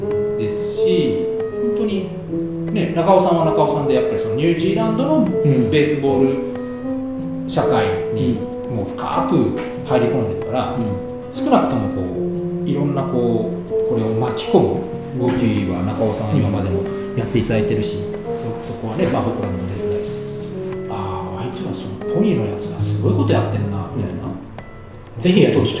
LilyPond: \new Staff \with { instrumentName = "tuba" } { \time 4/4 \tempo 4 = 79 gis4 a4 gis8 fis8 e4 | fis8 gis8 a4 e4 a4 | b4 c'4 a4 b4 | c'8 b8 a4 b4 c'4 |
f2 a4 ais4 | c'4 cis'4 g4 gis4 | ais4 b4 gis4 fis4~ | fis4 gis4 gis,4 cis4 | }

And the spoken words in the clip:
ですし、本当にね中尾さんは中尾さんでやっぱりそのニュージーランドのうん。ベースボール社会にもう深く入り込んでるから、うん。少なくともこういろんなこうこれを巻き込む動きは中尾さんは今までもやっていただいてるし、そそこはね、まあ、僕らもお手伝いし。あああいつらそのポニーのやつがすごいことやってんなみたいな、ぜひやりましょう。